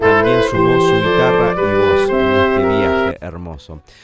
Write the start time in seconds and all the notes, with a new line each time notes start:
0.00 A3 E4 A4 C5
0.23 B4
0.52 E3 G4 C5
1.02 F3 A4 D5
1.56 G3 G4 B4
2.07 C4 C5 E5
2.62 A#4